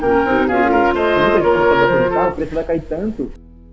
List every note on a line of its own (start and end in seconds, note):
0.00 0.23 A#3
0.00 0.25 C#4
0.00 0.47 A#4
0.00 0.46 G5
0.24 0.47 C4
0.24 0.48 D#4
0.47 0.93 C#4
0.47 2.36 F4
0.47 0.70 G#4
0.47 0.93 F5
0.71 0.94 A#4
0.93 1.40 A3
0.93 1.40 C5
0.93 1.40 D#5
1.40 1.88 A#3
1.40 2.10 A#4
1.40 1.86 C#5
1.86 2.34 F3
1.86 2.32 C5
2.10 2.33 A4